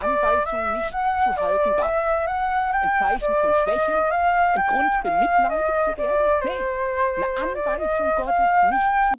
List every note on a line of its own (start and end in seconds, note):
0.01 0.45 D5
0.45 0.90 E5
0.91 1.36 F#5
1.36 1.82 D5
1.82 2.26 E5
2.26 2.72 F#5
2.72 3.18 G5
3.21 3.65 D5
3.65 4.10 D#5
4.10 4.56 F5
4.56 5.02 G5
5.03 5.49 F5
5.49 5.94 D#5
5.97 6.40 D5
6.40 7.54 C5
7.54 7.77 D5
7.78 8.23 D#5
8.26 8.71 F5
8.71 9.14 G5